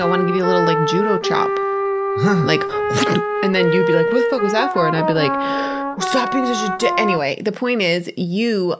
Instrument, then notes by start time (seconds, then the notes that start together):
trombone
0.00 G4
0.42 A4
1.21 G4
2.71 G#4
3.55 A#4
4.37 G#4
4.57 F#4
4.75 F4
4.97 D#4
5.16 C#4
5.99 F#4
6.80 F4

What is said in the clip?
I want to give you a little like judo chop. like, and then you'd be like, "What the fuck was that for?" And I'd be like, "Stop being such a." Di-. Anyway, the point is, you.